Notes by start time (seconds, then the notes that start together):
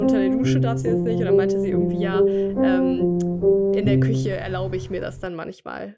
0.00 C4
0.42 C3
0.85 F3
1.26 G3
1.72 F3
2.12 G3
2.56 C4
2.98 F3
3.41 G3
3.84 C3